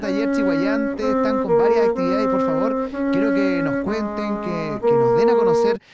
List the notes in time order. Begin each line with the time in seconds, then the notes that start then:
0.00 C#4
1.00 C4
1.46 A#3
1.94 C4
2.91 C#4
3.85 G#3
4.81 A#3